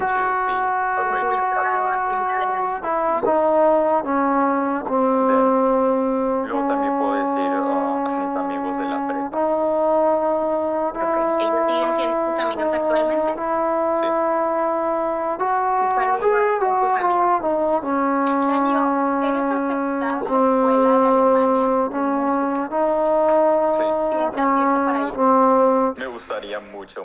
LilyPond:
\new Staff \with { instrumentName = "trombone" } { \time 4/4 \tempo 4 = 74 fis'2.~ fis'8 e'8 | dis'4 cis'4 c'2 | cis'2.~ cis'8 dis'8~ | dis'4. e'2 dis'8~ |
dis'8 e'2~ e'8 fis'4 | gis'8 fis'8 f'8 dis'8 cis'2~ | cis'4 c'2 cis'4 | dis'2 cis'4 c'4 | }